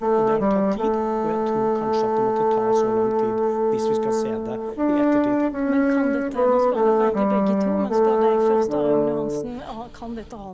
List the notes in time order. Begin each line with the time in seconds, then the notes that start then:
0.00 A3
0.39 G3
0.77 A3
4.76 D4
5.51 C#4
6.34 B3
6.73 A3
7.13 G3
7.88 A3
8.66 D3